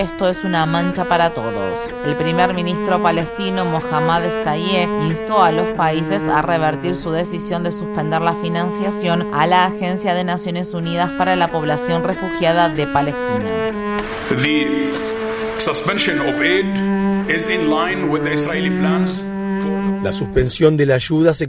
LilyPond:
\new Staff \with { instrumentName = "cello" } { \time 4/4 \tempo 4 = 94 e'8 dis'8 cis'8 b8 ais4 b4 | gis4 ais4 b8 a8 gis4 | a4 dis4 cis4 gis4~ | gis1~ |
gis4 cis'4 b4 e'8 dis'8 | cis'8 b8 a8 gis8 a2~ | a4 d'4 g4 a4 | d4 fis4 g2 | }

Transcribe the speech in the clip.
esto es una mancha para todos. El primer ministro palestino Mohammad Stayeh instó a los países a revertir su decisión de suspender la financiación a la Agencia de Naciones Unidas para la Población Refugiada de Palestina. The suspension of aid is in line with the Israeli plans La suspensión de la ayuda se